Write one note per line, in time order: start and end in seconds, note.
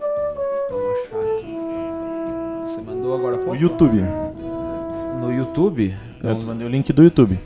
0.00 0.36 D5
0.36 0.70 C#5
0.70 1.06 B4
1.11 1.43 A4
1.43 2.87 E4
2.87 3.59 F#4
3.63 3.99 E4
3.99 4.33 D#4
4.33 5.78 E4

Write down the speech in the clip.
Vamos achar aqui. Você mandou agora O pouco? YouTube. No YouTube? Eu mandei o link do YouTube.